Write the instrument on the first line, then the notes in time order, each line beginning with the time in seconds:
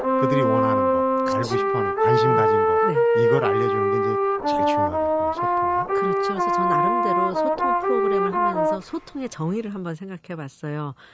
trombone
0.00 C4
1.49 G4
1.96 A4
2.94 A#4
3.42 G4
4.42 D4
4.91 D#4
5.37 F4
5.88 G4
6.36 F4
7.33 D#4
7.58 F4
7.82 G4
8.31 F4
8.54 D#4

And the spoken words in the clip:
그들이 원하는 거, 그렇죠. 알고 싶어 하는 관심 네. 가진 거, 네. 이걸 알려주는 게 이제 제일 중요하겠군요, 소통에. 그렇죠. 그래서 전 나름대로 소통 프로그램을 하면서 소통의 정의를 한번 생각해 봤어요.